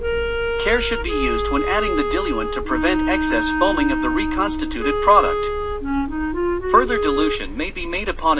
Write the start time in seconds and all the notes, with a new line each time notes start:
0.00 A#4
1.06 G#4
2.65 D#4
4.78 G#4
5.81 C#4
6.08 D#4
6.33 F4
6.59 F#4
6.85 G#4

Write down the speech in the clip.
Care should be used when adding the diluent to prevent excess foaming of the reconstituted product. Further dilution may be made upon